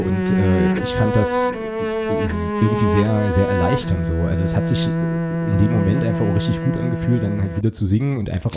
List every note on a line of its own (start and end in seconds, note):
0.00 0.76 F#3
0.78 1.53 B3
1.53 2.29 A3
2.30 3.05 G#3
3.05 3.81 B3
3.81 7.61 E3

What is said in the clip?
Und äh, ich fand das irgendwie sehr, sehr erleichternd so. Also es hat sich in dem Moment einfach auch richtig gut angefühlt, dann halt wieder zu singen und einfach